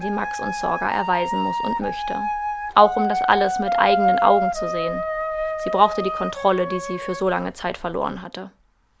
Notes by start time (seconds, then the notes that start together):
0.00 G#5
0.88 A#5
1.81 G#5
2.74 F#5
3.64 F5
4.54 D#5
6.34 C#5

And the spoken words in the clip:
sie Max und Sorga erweisen muss und möchte. Auch um das alles mit eigenen Augen zu sehen. Sie brauchte die Kontrolle, die sie für so lange Zeit verloren hatte.